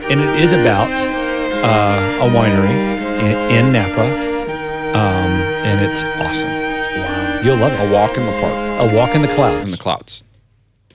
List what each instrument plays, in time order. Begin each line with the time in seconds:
0.00 cello D#4, viola G4, violin A#4 G5
0.38 cello D4, viola F4
0.74 cello C4, viola D#4, violin C5
1.12 cello A#3
1.49 cello G#3, violin F5
1.86 cello A#3, viola D4, violin A#4
2.22 cello G3, viola D#4, violin D#5
2.62 violin F5
2.98 cello G#3, violin C5
3.72 cello A#3, viola D4, violin A#4
4.46 cello D#3, viola D#4, violin G5
6.69 cello D#4
7.06 cello D4
7.42 cello C4, violin C5
7.77 cello A#3
8.15 cello G#3, violin F5
8.90 cello A#3, viola D4, violin A#4
9.26 violin G#4